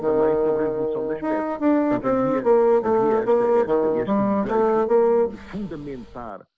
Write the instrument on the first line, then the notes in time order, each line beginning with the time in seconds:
bassoon
0.00 D#3
1.20 D#4
1.59 D4
2.03 C4
2.43 A#3
2.82 A3
3.25 A#3
3.66 D#3
4.06 G3
4.48 A3
4.87 A#3